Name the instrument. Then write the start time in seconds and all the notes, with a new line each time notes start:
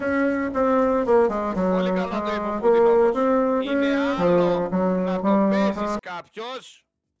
bassoon
0.00 C#4
0.54 C4
1.06 A#3
1.28 G#3
1.55 F#3
2.11 G#3
2.61 A#3
3.13 C4
3.64 C#4
4.17 F3
4.71 F#3
5.22 G3
5.74 G#3